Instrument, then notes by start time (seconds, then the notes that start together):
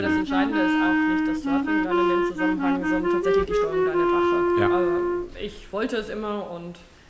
clarinet
0.00 D#4
0.26 C#4
0.49 D#4
1.41 C#4
1.63 D#4
1.87 F4
2.34 D#4
2.55 C#4
2.79 D#4
3.01 F4
3.21 G4
3.47 G#4
3.68 F#4
3.91 F4